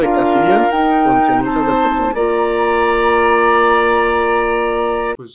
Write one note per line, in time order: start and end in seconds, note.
0.00 0.70 D4
0.00 0.71 F4
0.00 1.43 A#4
0.00 0.71 F5
0.70 1.42 D#4
0.70 2.13 D#4
0.70 1.42 G5
1.43 2.13 C4
1.43 2.14 C5
1.43 2.15 A5
2.13 5.15 A#3
2.13 5.15 F4
2.13 5.15 D5
2.13 5.15 A#5